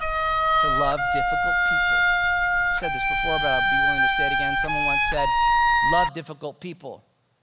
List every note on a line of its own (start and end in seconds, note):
0.00 0.94 D#5
0.96 2.82 F5
2.82 4.67 G5
4.67 5.14 G#5
5.17 6.09 A#5